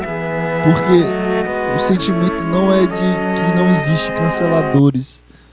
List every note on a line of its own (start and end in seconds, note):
0.00 0.96 E3
0.00 1.00 B3
0.00 0.95 E5
0.06 0.99 G#4
0.96 1.43 F#3
0.96 1.45 A3
0.96 1.94 F#4
0.96 1.93 D#5
1.45 1.93 G#3
1.45 1.92 B3
1.92 2.42 A3
1.92 3.83 C#4
1.92 2.90 E4
1.92 2.89 C#5
2.42 2.89 G#3
2.89 3.83 F#3
2.89 3.85 A4
2.89 4.79 D#5
3.83 4.78 G#3
3.83 4.79 C4
3.83 4.33 G#4
4.33 4.79 F#4